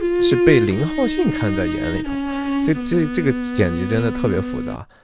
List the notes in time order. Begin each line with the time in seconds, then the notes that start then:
0.00 F4
0.71 D#4
2.04 C#4
2.74 B3